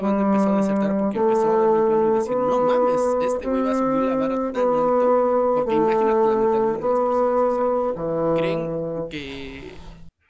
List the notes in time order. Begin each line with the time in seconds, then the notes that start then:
0.00 G3
1.13 A3
2.25 B3
3.43 C4
4.53 B3
5.64 A3
6.80 B3
7.95 E3